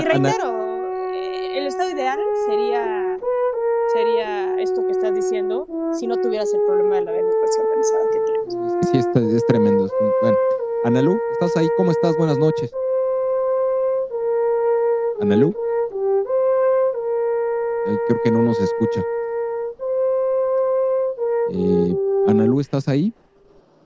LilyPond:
\new Staff \with { instrumentName = "horn" } { \time 4/4 \tempo 4 = 85 fis'2. gis'4 | fis'8 b'8 ais'4 fis'2 | e'8 fis'8 gis'4 a'2 | f'4 ais'4 c''4 ais'4~ |
ais'2 c''2 | ais'4. gis'8 ais'8 g'8 c''4 | ais'1 | c''2 ais'8 gis'8 g'4 | }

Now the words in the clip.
reitero, eh, el estado ideal sería, sería esto que estás diciendo si no tuvieras el problema de la delincuencia organizada que tienes. Sí, es, es tremendo. Bueno, Analú, ¿estás ahí? ¿Cómo estás? Buenas noches. Analú. creo que no nos escucha. Eh, Analú, ¿estás ahí?